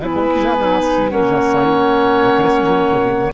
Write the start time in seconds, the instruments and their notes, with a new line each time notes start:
0.00 bassoon B3, clarinet E4, oboe B4, flute G#5
0.58 clarinet D#4
1.09 bassoon A#3, clarinet C#4, oboe C#5, flute F#5